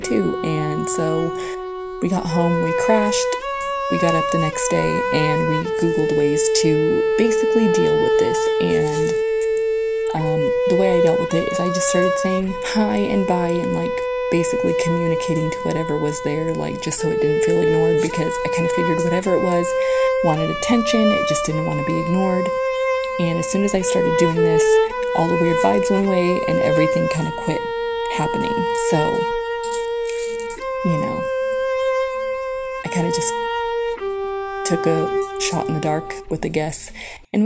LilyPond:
\new Staff \with { instrumentName = "violin" } { \time 4/4 \tempo 4 = 53 fis'2 b'4 cis''4 | b'4 a'2.~ | a'4 b'4 cis''4 b'4~ | b'2. a'4 |
b'4 c''4 d''4 c''4~ | c''4 b'8 a'8 b'4 c''4 | ais'2. c''4~ | c''4 ais'4 g'2 | }